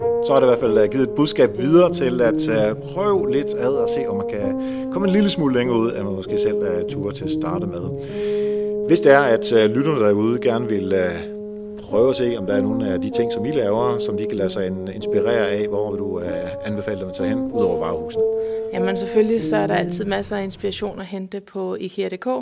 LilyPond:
\new Staff \with { instrumentName = "tuba" } { \time 4/4 \tempo 4 = 96 ais4 gis4. fis8 f8 dis8 | cis4 gis4 ais4 c'4 | cis'4 fis4 gis4 cis8 dis8 | f8 cis8 gis2.~ |
gis2. cis'4 | c'4 ais4 gis4 fis4 | gis2 cis'4. c'8 | ais4 a4 ais4 dis8 f8 | }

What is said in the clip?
så har det i hvert fald øh, givet et budskab videre til at øh, prøve lidt ad og se, om man kan komme en lille smule længere ud, end man måske selv øh, uh, ture til at starte med. Hvis det er, at lytterne derude gerne vil prøve at se, om der er nogle af de ting, som I laver, som de kan lade sig inspirere af, hvor vil du anbefale dem at tage hen, ud over varehusene? Jamen selvfølgelig, så er der altid masser af inspiration at hente på IKEA.dk,